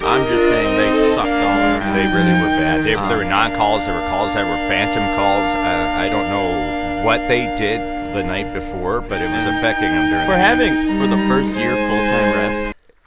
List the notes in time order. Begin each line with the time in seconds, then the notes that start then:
0.00 D#4 G4 A#4 D#5
0.29 D4 F4
0.59 C4 D#4
0.91 A4
1.20 A#3 D4 A#4 F5
1.52 G#3
1.80 G3 D#4 G5
2.11 F3
2.43 D#3
3.03 A#3 D4 F5
9.09 D#4 G5
10.87 G3 A#5
11.52 G#3 C5 G#5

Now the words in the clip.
I'm just saying they sucked all around. They really were bad. They were there were Um, non-calls. There were calls that were phantom calls. Uh, I don't know what they did the night before, but it was affecting them during for the having for the first year full time refs,